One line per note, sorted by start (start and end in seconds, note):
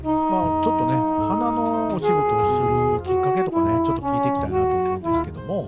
0.00 1.99 D#4
1.99 2.99 G#4
3.02 3.48 F#4
3.48 3.98 E4
3.98 4.47 C#4
4.47 4.97 F#4
5.00 5.24 E4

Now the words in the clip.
まあちょっとね花のお仕事をするきっかけとかねちょっと聞いていきたいなと思うんですけども。